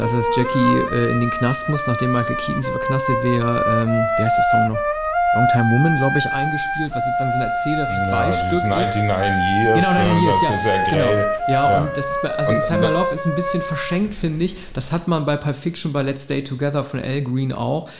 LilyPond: \new Staff \with { instrumentName = "flute" } { \time 4/4 \tempo 4 = 137 ais'4 c''4 dis''2 | d''2 c''4.~ c''16 d''16~ | d''8. e''4 f''4 d''8 dis''8 f''16~ | f''8. g''2. f''16~ |
f''1~ | f''4 g''2 ais''4 | gis''4 dis''4 f''4 cis''4 | dis''4 c''4 cis''2 | }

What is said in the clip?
Also dass Jackie äh, in den Knast muss, nachdem Michael Keaton sie verknastet wäre, ähm, wie heißt der Song noch? Long Time Woman, glaube ich, eingespielt, was sozusagen so ein erzählerisches ja, Beistück 99 Years. Genau, 99 Years, ja. Ist ja, genau. ja, ja, und das ist bei, also und, Inside My Love ist ein bisschen verschenkt, finde ich. Das hat man bei Pulp Fiction, bei Let's Stay Together von Al Green auch.